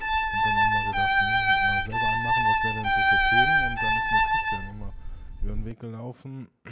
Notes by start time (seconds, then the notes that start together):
0.00 A5
0.92 G5
1.92 A5
2.83 G5
3.75 A5